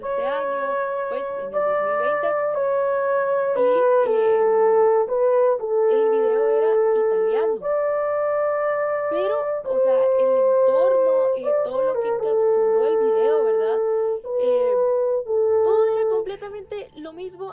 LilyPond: \new Staff \with { instrumentName = "horn" } { \time 4/4 \tempo 4 = 118 cis''2. d''4~ | d''4 cis''2 b'4 | a'2 b'4 a'4~ | a'2. d''4~ |
d''2. c''4~ | c''2~ c''8 d''8 c''8 ais'8 | a'1 | b'2 a'2 | }